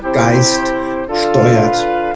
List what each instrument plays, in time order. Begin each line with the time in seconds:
0.00 bassoon C3, clarinet E4, oboe G4, flute C5
1.06 bassoon D3, clarinet F4, oboe A4, flute F5
1.60 oboe B4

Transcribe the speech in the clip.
Geist steuert